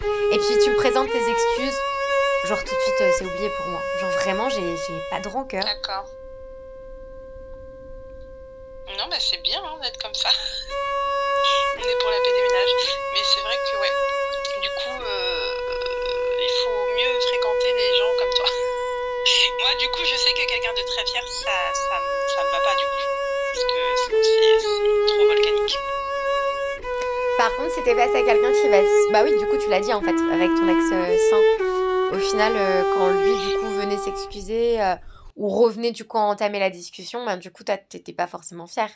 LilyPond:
\new Staff \with { instrumentName = "violin" } { \time 4/4 \tempo 4 = 56 gis'4 ais'8 cis''4 c''8 cis''4~ | cis''4 c''2.~ | c''2 cis''4 b'4 | cis''2 b'2~ |
b'1 | cis''2 b'8 a'8 gis'4 | cis''4 b'4 gis'2 | e'4 a'8 fis'8 g'2 | }